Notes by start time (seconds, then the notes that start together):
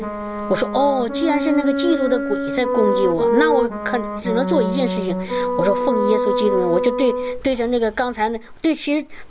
0.00 G#3
1.07 C#4
2.61 B3
3.17 A#3
3.68 G#3
4.23 F#3
5.27 B3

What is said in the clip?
我说哦，既然是那个嫉妒的鬼在攻击我，那我可只能做一件事情。我说奉耶稣基督名，我就对对着那个刚才那对，其实